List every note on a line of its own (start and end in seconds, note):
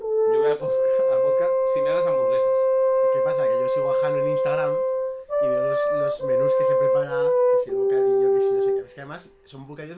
0.00 0.59 A4
0.60 5.29 C5
5.29 6.17 D5
6.19 7.07 C5
7.08 7.67 B4
7.67 8.85 G4